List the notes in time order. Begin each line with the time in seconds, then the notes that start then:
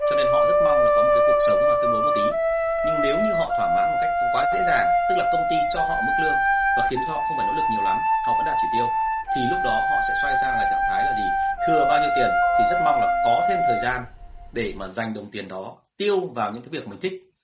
0.00 D5
2.30 E5
3.48 F5
5.75 G5
6.94 A5
9.26 G5
11.56 F5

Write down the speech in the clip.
cho nên họ rất mong là có một cái cuộc sống mà tương đối một tí. Nhưng nếu như họ thỏa mãn một cách quá dễ dàng, tức là công ty cho họ mức lương và khiến cho họ không phải nỗ lực nhiều lắm, họ vẫn đạt chỉ tiêu, thì lúc đó họ sẽ xoay sang là trạng thái là gì? Thừa bao nhiêu tiền thì rất mong là có thêm thời gian để mà dành đồng tiền đó tiêu vào những cái việc mình thích.